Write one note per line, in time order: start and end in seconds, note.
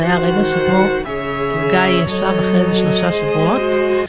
0.00 1.02 D#3
0.00 1.04 F#4
0.00 1.02 C5
0.00 1.04 F#5
1.04 2.06 C#3
1.04 2.06 G#4
1.04 3.05 C#5
1.04 2.06 E5
2.06 3.06 F#3
2.06 3.08 A4
2.06 4.06 D#5
3.05 4.06 G#3
3.05 3.57 G#4
3.05 4.06 C5
3.57 4.06 F#4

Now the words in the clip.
היה הרגע שבו גיא ישב אחרי איזה שלושה שבועות